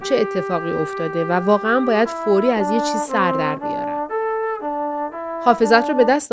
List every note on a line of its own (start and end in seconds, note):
0.00 2.04 G4
2.04 2.56 E4
2.58 3.08 D4
3.08 3.59 C4
3.59 4.09 D4
4.09 4.60 A4
4.60 5.11 D4
5.11 5.61 E4
5.61 6.13 D4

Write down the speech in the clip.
چه اتفاقی افتاده و واقعا باید فوری از یه چیز سر در بیارم. حافظت رو به دست